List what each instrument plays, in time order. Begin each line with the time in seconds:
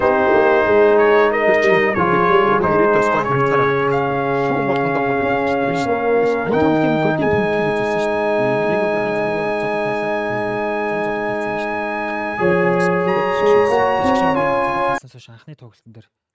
0.00 tuba C4, trombone D#4, horn G4, trumpet C5
0.33 tuba A#3
0.65 tuba G#3, horn G#4
0.98 trumpet C#5
1.31 horn A#4, trumpet D#5
1.61 tuba G3
1.94 tuba F3, trombone F4, horn G#4, trumpet C#5
2.28 tuba G3
2.61 tuba G#3, trombone D#4, trumpet C5
3.24 tuba C#3, trombone C#4, trumpet C#5
3.91 trumpet F5
5.22 tuba C#4
5.85 tuba A#3, horn A#4
6.51 tuba D#3, trombone D#4, trumpet G5
7.18 tuba G#3, horn C5, trumpet G#5
12.37 tuba F3, trombone G#4, horn C#5
13.04 tuba F#3, trumpet A#5
13.40 tuba G#3
13.68 tuba A#3, trombone F#4
14.03 tuba C4
14.33 tuba C#4, trombone F4, trumpet G#5